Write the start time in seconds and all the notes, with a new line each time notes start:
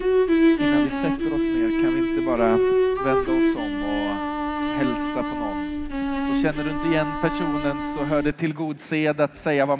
0.00 F#4
0.28 E4
0.58 D4
0.89 C#4
1.19 E4
2.37 F#4
2.96 G4
3.26 E4
3.56 D4
5.89 C#4
6.55 D4